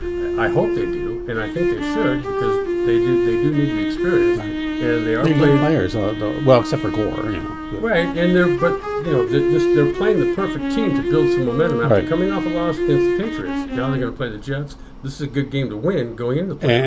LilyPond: \new Staff \with { instrumentName = "viola" } { \time 4/4 \tempo 4 = 136 f'2. dis'8 f'8 | d'4 g'4 f'2 | dis'4 f'4 dis'2 | d'4 dis'2.~ |
dis'2 cis'8 dis'8 f'8 g'8 | gis'8 fis'8 f'4. fis'8 f'8 dis'8 | cis'4 f'4 ais4 dis'4~ | dis'4 f'4 dis'8 cis'8 c'4 | }